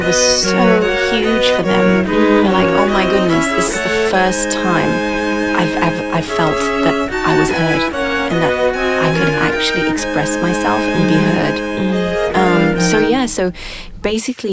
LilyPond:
<<
  \new Staff \with { instrumentName = "violin" } { \time 4/4 \tempo 4 = 146 dis''4 cis''4 fis''4 dis''4 | cis''4 b'4 cis''4 dis''4 | e''4 fis''4 gis''2~ | gis''2.~ gis''16 e''8.~ |
e''4~ e''16 a''4 gis''4 fis''8.~ | fis''16 dis''4 gis''2 g''8.~ | g''16 gis''2.~ gis''8.~ | gis''4 dis''4 f''4 g''4 | }
  \new Staff \with { instrumentName = "clarinet" } { \time 4/4 b'4 ais'8 b'8 cis''4 b'4 | ais'4 gis'4 fis'2 | e'8 gis'8 cis''4 c''2~ | c''2.~ c''16 gis'8.~ |
gis'4~ gis'16 fis'4 b'4 cis''8.~ | cis''16 b'4 dis''4 ais'4.~ ais'16~ | ais'16 c''2.~ c''8.~ | c''2 ais'2 | }
  \new Staff \with { instrumentName = "cello" } { \time 4/4 fis'1~ | fis'8 e'8 dis'4 cis'4 e'8 dis'8 | cis'8 e'8 a'4 dis'2~ | dis'2.~ dis'16 cis'8.~ |
cis'4~ cis'16 fis'4 e'4 cis'8.~ | cis'16 fis'2 f'4 dis'8.~ | dis'1~ | dis'4 gis'4 d'4 dis'4 | }
  \new Staff \with { instrumentName = "cello" } { \time 4/4 b4 fis4 ais4 b4 | fis4 gis4 ais4 c'4 | cis'4 a4 gis2~ | gis2.~ gis16 cis'8.~ |
cis'4~ cis'16 dis'4 e'4 ais8.~ | ais16 b4 c'4 cis'8 d'8 dis'8.~ | dis'16 gis2.~ gis8.~ | gis4. ais8 gis8 g8 f8 dis8 | }
>>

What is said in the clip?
was so huge for them. They're like, oh my goodness, this is the first time I've ever, I've felt that I was heard and that I could mm. actually express myself and be mm-hmm. heard. Mm. Um, so yeah, so basically